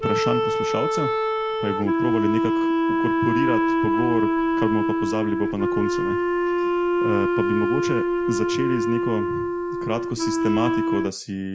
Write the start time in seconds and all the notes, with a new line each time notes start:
0.00 A4
1.84 E4
5.56 F4
10.16 E4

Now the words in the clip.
vprašanj poslušalcev, pa jih bomo probali nekako ukorporirati pogovor, kar bomo pa pozabili, bo pa na koncu. Ne. Uh, pa bi mogoče začeli z neko kratko sistematiko, da si